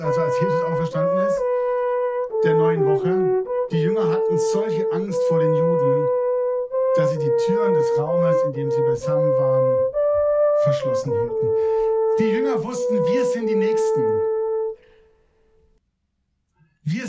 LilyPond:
\new Staff \with { instrumentName = "horn" } { \time 4/4 \tempo 4 = 130 b'2 cis''4 b'4~ | b'4 a'4 g'8 fis'4 b'8 | a'2. b'4~ | b'2~ b'8 c''4 ais'8~ |
ais'4. c''4 ais'4 c''8~ | c''4. d''2 c''8 | ais'8 a'2. b'8~ | b'4 a'2. | }